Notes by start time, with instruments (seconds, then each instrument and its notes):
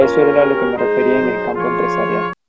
0.00 tuba A#3, trombone C#4, horn F4, trumpet A#4
0.39 horn G4
0.75 tuba G#3, trombone D#4, horn G#4, trumpet C5
1.18 tuba F#3
1.54 tuba F3, trombone F4, trumpet C#5